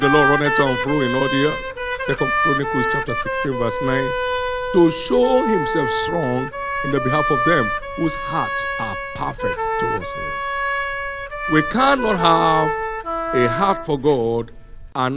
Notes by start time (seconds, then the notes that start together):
0.00 G4
0.43 A4
0.64 B4
0.87 C5
1.76 B4
1.98 C5
2.05 B4
2.17 D5
2.62 A4
3.07 D5
3.24 C5
3.51 B4
5.21 A4
6.51 C#5
6.94 D5
7.81 C#5
9.38 B4
9.56 A4
10.00 C#5
11.29 D5
11.76 C#5
11.97 B4
12.18 A4
13.04 E4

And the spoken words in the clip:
the Lord runneth to and fro in all the earth. Second Chronicles chapter 16, verse 9. To show himself strong in the behalf of them whose hearts are perfect towards him. We cannot have a heart for God and